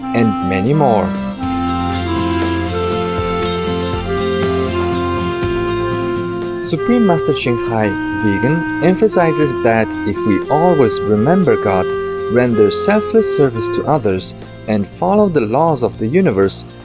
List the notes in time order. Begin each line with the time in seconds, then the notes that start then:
0.00 C4
0.68 G3
1.36 C4
2.04 E4
2.70 A4
4.05 G4
4.70 F4
6.75 G4
7.42 F4
7.79 D#4
9.09 F4
9.78 D#4
10.12 F4
10.45 G4
11.12 G#4
11.45 G4
12.50 G#4
13.15 G4
13.51 F4